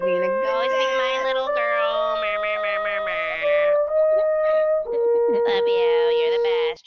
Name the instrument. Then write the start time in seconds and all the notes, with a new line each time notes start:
horn
0.00 C5
1.45 D5
1.92 D#5
3.41 D5
3.88 D#5
4.85 A#4